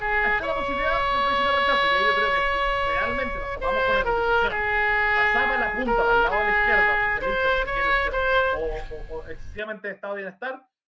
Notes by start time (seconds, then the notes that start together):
0.00 G#4
0.42 C#5
3.60 C5
4.05 A#4
4.50 G#4
5.86 A#4
6.30 G#4
7.21 C5
7.66 C#5
8.12 C5